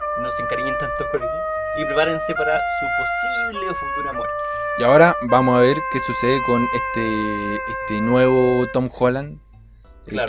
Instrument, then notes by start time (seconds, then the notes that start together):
trumpet
0.00 D5
1.20 D#5
2.35 F5
3.53 C#5
4.13 D5
5.28 C5